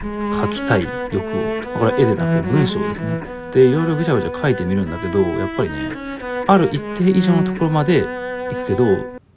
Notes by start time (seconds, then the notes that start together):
0.01 G#3
0.55 C#4
0.84 B3
1.11 A3
1.63 B3
2.17 E3
2.43 F#3
2.68 G#3
2.97 E3
3.25 B3
4.86 E4
5.65 D#4
5.93 C#4
6.20 B3
6.46 A#3
6.76 G#3
7.02 F#3
7.57 B3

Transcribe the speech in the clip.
書きたい欲を。これは絵でなくて文章ですね。で、いろいろぐちゃぐちゃ書いてみるんだけど、やっぱりね、ある一定以上のところまで行くけど、